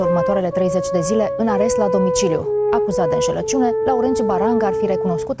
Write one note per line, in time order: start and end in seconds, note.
0.00 0.45 C5
0.49 1.46 C#5
1.46 2.41 B4
2.41 2.89 G#4
2.89 3.37 B4
3.38 5.32 A4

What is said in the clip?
următoarele 30 de zile în arest la domiciliu. Acuzat de înșelăciune, Laurențiu Barang ar fi recunoscut